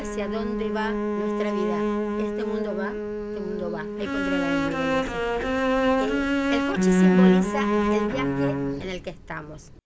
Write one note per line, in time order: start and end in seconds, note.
0.00 4.04 G#3
4.04 4.71 C#4
4.71 5.05 C4
5.07 5.40 A#3
5.42 6.08 C4
6.08 6.75 C#4
6.76 7.42 F#3
7.42 8.10 G#3
8.11 8.79 C#3